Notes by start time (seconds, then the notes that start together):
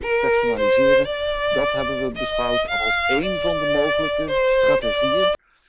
0.02 A#4
0.56 C5
1.04 D5
2.15 D#5
2.67 F5
3.22 D5
4.27 C5
4.81 D5